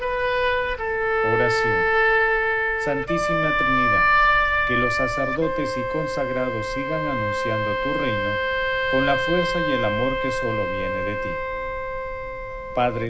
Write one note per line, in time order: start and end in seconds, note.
0.00 0.77 B4
0.78 3.07 A4
3.07 5.38 D5
5.41 13.07 C5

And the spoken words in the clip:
Oración. Santísima Trinidad, que los sacerdotes y consagrados sigan anunciando tu reino con la fuerza y el amor que solo viene de ti. Padre